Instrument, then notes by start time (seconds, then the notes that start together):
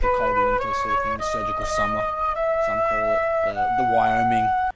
flute
0.02 B4
0.59 C#5
1.18 D#5
2.35 E5
3.53 F#5